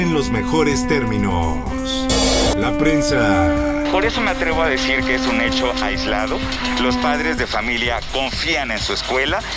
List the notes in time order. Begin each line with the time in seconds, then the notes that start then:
0.00 B3
1.68 C4
2.48 D4
4.12 C4
6.59 B3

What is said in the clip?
en los mejores términos. La prensa. Por eso me atrevo a decir que es un hecho aislado. Los padres de familia confían en su escuela